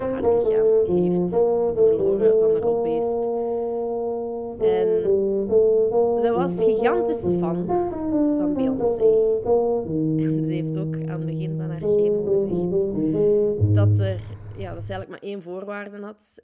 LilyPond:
\new Staff \with { instrumentName = "tuba" } { \time 4/4 \tempo 4 = 137 c'8 ais8 a4 f4 ais4 | a8 g8 a4 ais2~ | ais2~ ais8 a4 g8~ | g8 a4 ais4 f8 a8 ais8~ |
ais8 f4 f'8 dis'8 d'4 c'8 | ais8 a4 ais4 dis4.~ | dis2. gis4 | g8 f8 g8 dis8 gis4 gis,4 | }